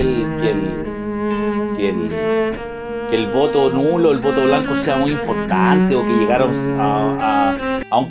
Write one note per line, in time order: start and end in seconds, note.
0.01 0.84 D#3
0.84 2.10 G#3
2.10 2.52 A3
2.56 4.23 A#3
4.23 4.64 C4
4.64 4.85 C#4
4.86 5.07 C4
5.10 5.27 A#3
5.27 5.49 G#3
5.50 5.92 F#3
5.92 6.34 G#3
6.36 7.19 C#3
7.19 7.59 C#4
7.59 7.80 C4